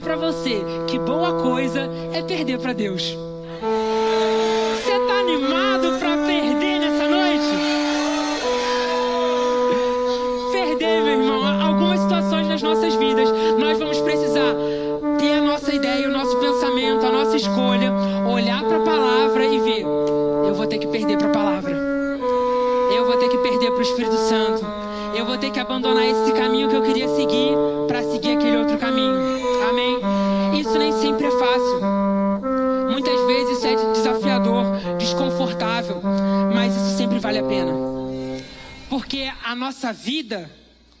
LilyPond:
\new Staff \with { instrumentName = "bassoon" } { \time 4/4 \tempo 4 = 50 e2. a4 | b8 c'8 d'2 b4~ | b4 a8 g4 a4 d8~ | d8 d'8 cis'8 b8 a8 g4 a8~ |
a8 d4 d'8 cis'8 b4. | a8 gis4 a4 d4 d'8 | c'8 b8 g8 a8 b8 g8 c'8 b8 | a8 g8 f4 g4 c4 | }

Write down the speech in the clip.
para você que boa coisa é perder para Deus. Você está animado para perder nessa noite? Perder, meu irmão, algumas situações nas nossas vidas, nós vamos precisar ter a nossa ideia, o nosso pensamento, a nossa escolha, olhar para a palavra e ver eu vou ter que perder para a palavra. Eu vou ter que perder para o Espírito Santo. Eu vou ter que abandonar esse caminho que eu queria seguir para seguir aquele outro caminho. Amém? Isso nem sempre é fácil. Muitas vezes isso é desafiador, desconfortável, mas isso sempre vale a pena. Porque a nossa vida,